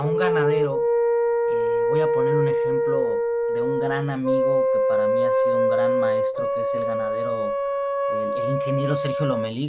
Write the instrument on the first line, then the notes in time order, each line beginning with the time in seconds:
horn
0.00 A4
0.71 A#4
4.23 C5
6.35 C#5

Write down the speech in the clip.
un ganadero, eh, voy a poner un ejemplo de un gran amigo que para mí ha sido un gran maestro, que es el ganadero, el, el ingeniero Sergio Lomelí,